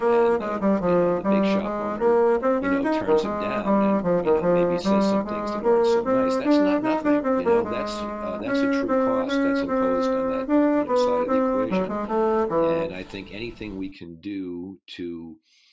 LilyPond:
\new Staff \with { instrumentName = "bassoon" } { \time 4/4 \tempo 4 = 149 ais4 gis8 g8 f4 g4 | gis4 ais4 c'8 cis'8 dis'8 dis8 | gis4 g4 f8 dis8 f4 | g4 gis4 ais4 c'4 |
d'4 dis'8 d'8 c'8 ais8 gis4~ | gis4 cis'4 c'4 cis'4 | c'2 d'4 b4 | c'4 fis8 gis8 a4 e4 | }